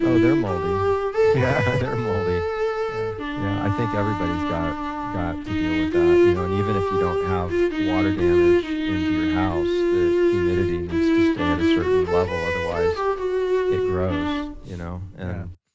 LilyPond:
\new Staff \with { instrumentName = "viola" } { \time 4/4 \tempo 4 = 132 e'4 g'4. a'8 b'4 | a'2. d'4~ | d'1 | dis'4 f'4 g'2~ |
g'8 f'8 dis'4 f'4 dis'4~ | dis'4 f'2. | e'4 d'8 e'8 fis'8 a'8 b'4 | a'8 g'8 fis'2 d'4 | }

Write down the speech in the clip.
oh, they're moldy. Yeah, they're moldy. Yeah, yeah. I think everybody's got got to deal with that. You know, and even if you don't have water damage into your house, the humidity needs to stay at a certain level, otherwise it grows. You know, and